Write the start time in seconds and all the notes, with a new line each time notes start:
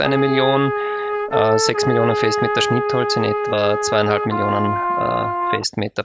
0.03 G#4
1.30 A4
1.73 G#4
4.30 F4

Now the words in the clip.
eine Million, äh, 6 Millionen Festmeter Schnittholz in etwa, zweieinhalb Millionen äh, Festmeter